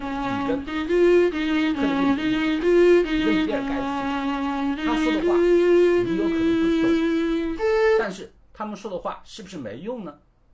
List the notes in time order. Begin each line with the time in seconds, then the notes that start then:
0.00 C#4
0.67 D#4
0.88 F4
1.32 D#4
1.75 C#4
2.16 D#4
2.62 F4
3.04 D#4
3.48 C#4
4.77 D#4
5.21 F4
6.05 E4
7.58 A4